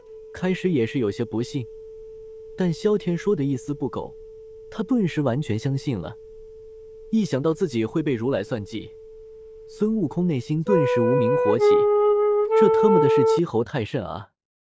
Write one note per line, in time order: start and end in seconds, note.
0.00 10.62 A4
10.65 11.57 B4
11.57 12.47 G#4
12.47 13.39 A4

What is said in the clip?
开始也是有些不信，但萧天说的一丝不苟，他顿时完全相信了。一想到自己会被如来算计，孙悟空内心顿时无名火起。这他妈的是七猴太甚啊！